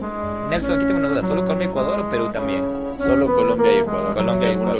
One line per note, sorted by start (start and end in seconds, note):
0.00 0.59 G#3
0.60 1.19 C#4
1.21 1.74 F#3
1.74 2.33 G#3
2.35 2.94 C#3
2.98 3.25 C#4
3.25 3.55 B3
3.57 3.85 A#3
3.85 4.15 G#3
4.17 4.77 F#3